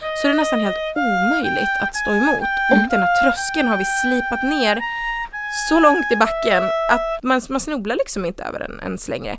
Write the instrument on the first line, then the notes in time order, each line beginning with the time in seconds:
clarinet
0.01 D#5
0.94 F5
1.42 G5
1.93 G#5
2.40 G5
2.88 F5
3.35 G5
4.79 A#5
5.31 G#5
6.23 E5